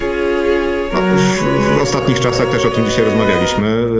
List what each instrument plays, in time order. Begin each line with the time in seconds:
0.00 cello C#4, viola F4, violin G#4 C#5
0.89 cello F#3, viola F#4, violin A#4
1.35 cello G#3, violin B4
1.81 cello A#3, violin C#5
2.71 cello B3, violin D#5
3.19 violin B4
3.39 violin A#4